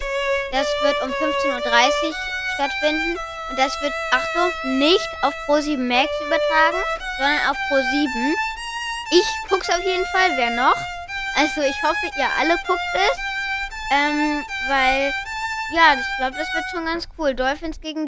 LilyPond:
\new Staff \with { instrumentName = "violin" } { \time 4/4 \tempo 4 = 114 cis''4 d''4 cis''4 d''4 | fis''4 g''4 e''2~ | e''2.~ e''16 d''8.~ | d''8. e''8 fis''4 g''4 a''8.~ |
a''16 ais''4 a''8. g''16 f''4.~ f''16~ | f''4 g''4 gis''4 g''4 | f''4 g''4 a''4. g''8 | fis''8 g''8 a''4 g''4 fis''4 | }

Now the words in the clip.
Das wird um 15.30 Uhr stattfinden. Und das wird, Achtung, nicht auf Pro7 Max übertragen, sondern auf Pro7. Ich guck's auf jeden Fall, wer noch? Also ich hoffe, ihr alle guckt es. Ähm, weil, ja, ich glaube, das wird schon ganz cool. Dolphins gegen